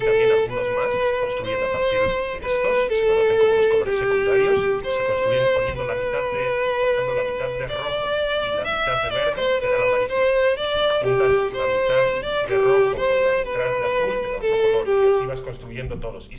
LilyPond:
\new Staff \with { instrumentName = "violin" } { \time 4/4 \tempo 4 = 125 a'4 b'2 c''4~ | c''4 b'4 a'2 | g'2 c''2 | b'1 |
d''2 e''4 d''8 c''8 | b'4 c''4 d''4 g'4 | c''4. d''8 g'4 c''4 | b'2 a'4 g'4 | }